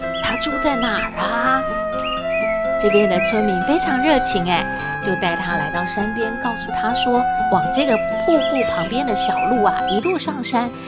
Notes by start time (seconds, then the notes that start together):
0.00 E5
1.13 D#5
2.21 E5
3.32 F#5
4.46 G#5
6.68 F#5
7.77 E5
8.90 F#5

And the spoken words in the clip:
他住在哪儿啊？这边的村民非常热情，哎，就带他来到山边，告诉他说，往这个瀑布旁边的小路啊，一路上山，